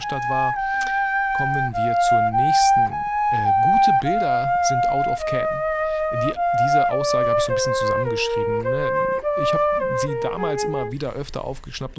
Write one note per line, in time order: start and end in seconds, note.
0.00 0.55 G#5
0.55 1.70 G5
1.73 2.30 F5
2.31 2.88 G5
2.90 3.44 G#5
3.44 4.02 G5
4.03 5.18 F5
5.18 6.34 D#5
6.35 6.90 F5
6.90 7.48 D5
7.48 8.04 C5
8.04 8.62 A#4
8.63 9.21 C5
9.22 9.79 D5
9.79 10.07 C5
10.07 10.36 A#4
10.36 10.94 G#4